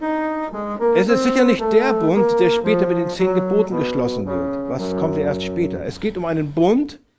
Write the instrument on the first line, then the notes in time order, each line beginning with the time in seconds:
bassoon
0.00 D#4
0.52 G#3
0.78 A#3
1.07 C4
1.58 A3
2.14 A#3
2.62 F3
3.18 F#3
3.69 B2
4.25 C#3
4.77 F#2